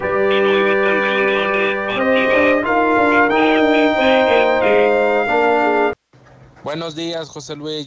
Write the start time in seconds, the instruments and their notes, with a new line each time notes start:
0.00 tuba G3, trombone G4, horn B4, trumpet D5
1.94 tuba C4, horn C5, trumpet D#5
2.33 tuba D4
2.62 tuba D#4, trombone F4, horn A#4, trumpet F5
2.97 tuba D4
3.29 tuba D#4, trombone D#4, trumpet G5
3.59 tuba D4
3.95 tuba C4, horn C5
4.27 tuba A#3
4.61 tuba G#3, trumpet F5
5.27 tuba A#3, trombone D4, horn A#4
5.61 horn G#4